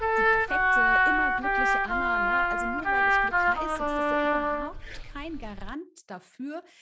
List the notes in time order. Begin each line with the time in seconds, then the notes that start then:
0.00 A4
0.48 F#4
1.41 G4
1.87 F4
2.84 G4
3.31 F4
3.55 D#4
3.78 D4